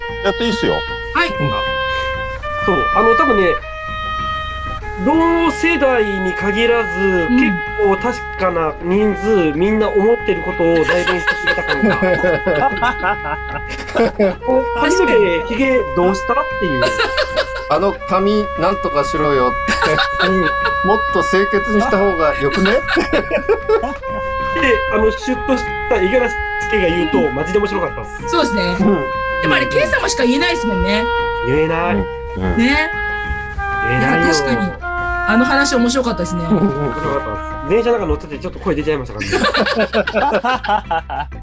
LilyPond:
\new Staff \with { instrumentName = "oboe" } { \time 4/4 \tempo 4 = 50 ais'4 c''4 d''4 dis''4 | gis'2.~ gis'8 g'8 | gis'1 | ais'4 c''2 cis''4~ |
cis''1 | c''4 gis'2~ gis'8 ais'8 | c''4 ais'2 gis'4 | g'4 f'4 dis'2 | }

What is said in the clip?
やっていいっすよ。はい。あそう、あの、多分ね、同世代に限らず、ん結構確かな人数、みんな思ってることを代弁してくれた感が。お 髪の毛、ひげどうした？っていう。あの髪なんとかしろよって。もっと清潔にした方がよくね？で、あの、シュッとした五十嵐介が言うと、マジで面白かったです。そうですね。うん。でもあれ、K 様しか言えないですもんね。言えない。うん。ね。言えないよ。いや確かにあの話面白かったですね。面白かったです。電車なんか乗っててちょっと声出ちゃいましたからね。